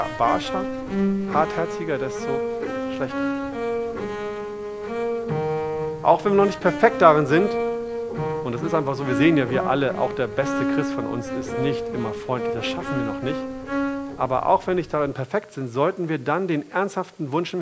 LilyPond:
\new Staff \with { instrumentName = "double bass" } { \time 4/4 \tempo 4 = 136 dis'8 d'8 c'4 g4 gis4~ | gis4 ais4 c'4 cis'4 | ais4 gis2 ais4 | dis2~ dis8 dis'8 d'8 c'8~ |
c'8 ais2 dis4 gis8~ | gis8 cis'4 fis4 gis4 cis'8~ | cis'4. c'8 ais4 gis4 | ais8 c'8 cis'4 c'4 cis'4 | }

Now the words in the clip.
barscher, hartherziger, desto schlechter. Auch wenn wir noch nicht perfekt darin sind, und das ist einfach so, wir sehen ja, wir alle, auch der beste Christ von uns ist nicht immer freundlich, das schaffen wir noch nicht. Aber auch wenn wir nicht darin perfekt sind, sollten wir dann den ernsthaften Wunsch im